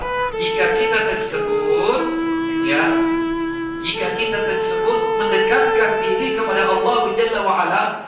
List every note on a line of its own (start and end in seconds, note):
0.01 0.31 B4
0.31 1.30 A4
1.32 1.97 G#4
1.97 3.93 E4
3.93 7.39 A4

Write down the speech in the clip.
jika kita tersebut ya jika kita tersebut mendekatkan diri kepada Allah Jalla wa ala